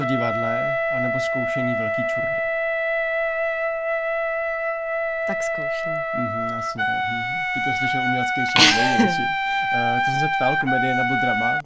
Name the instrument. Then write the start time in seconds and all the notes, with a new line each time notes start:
trumpet
0.00 E5
6.77 F#5
8.71 G5
10.66 F#5